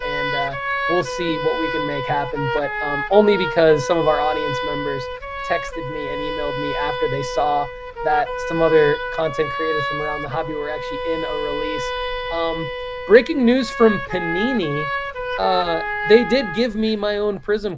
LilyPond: \new Staff \with { instrumentName = "oboe" } { \time 4/4 \tempo 4 = 115 b'4 cis''4 b'2~ | b'8 ais'8 gis'4 ais'4 b'4~ | b'2 cis''4 b'4~ | b'2.~ b'16 ais'8 b'16~ |
b'4.~ b'16 cis''2 b'16~ | b'1~ | b'2 cis''4 gis'4 | cis''4 b'8 a'8 gis'2 | }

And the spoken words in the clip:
and uh, we'll see what we can make happen, but um, only because some of our audience members texted me and emailed me after they saw that some other content creators from around the hobby were actually in a release. Um, breaking news from Panini. Uh, they did give me my own Prism